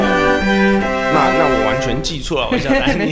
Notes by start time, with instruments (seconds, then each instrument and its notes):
0.00 cello B3 D4, viola G4, violin G5
0.40 cello G3 G4, viola B4
0.80 cello C4, viola C5, violin E5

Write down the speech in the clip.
嗯。哦，那那我完全记错了，我叫 丹尼。